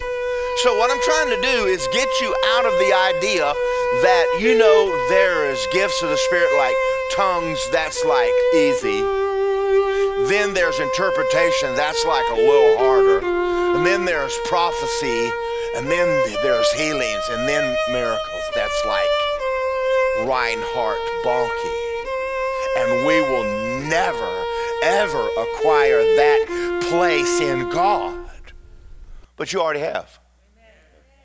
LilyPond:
\new Staff \with { instrumentName = "violin" } { \time 4/4 \tempo 4 = 68 b'2 c''2 | b'4 a'8 b'8 c''2~ | c''4 b'4 g'2 | c''4. ais'8 a'8 g'8 f'4 |
ais'2 c''8 d''8 dis''4~ | dis''4 d''4 c''4 ais'4~ | ais'4 c''2 ais'4~ | ais'4 a'4 f'2 | }